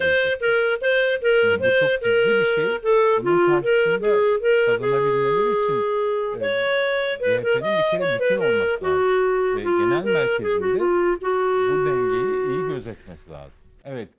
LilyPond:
\new Staff \with { instrumentName = "clarinet" } { \time 4/4 \tempo 4 = 150 c''4 ais'4 c''4 ais'4 | c''4 ais'2 a'4 | f'4 ais'4 gis'4 ais'4 | gis'1 |
cis''2 b'8 ais'8 dis''4 | cis''8 b'8 ais'4 fis'2 | f'4 ais'4 gis'8 fis'8 f'4 | fis'1 | }